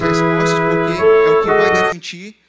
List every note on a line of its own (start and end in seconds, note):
0.00 0.94 E3
0.00 1.44 E4
0.00 0.97 G#4
0.00 0.97 B4
0.97 1.42 A3
0.97 1.92 A4
0.97 1.45 C#5
1.42 1.67 G#3
1.42 1.92 F#4
1.42 1.92 D#5
1.71 1.92 F#3